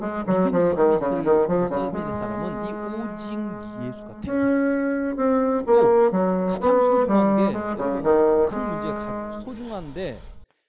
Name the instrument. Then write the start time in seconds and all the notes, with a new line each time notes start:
bassoon
0.00 G#3
0.26 F#3
0.52 F3
0.76 D#3
0.99 C#3
1.24 D#3
1.47 F3
1.69 C#3
1.92 G#3
4.25 C#4
5.16 C4
5.66 A#3
6.11 F#3
6.60 B3
7.07 G3
7.52 G#3
7.78 C#3
8.03 D#3
8.50 G#3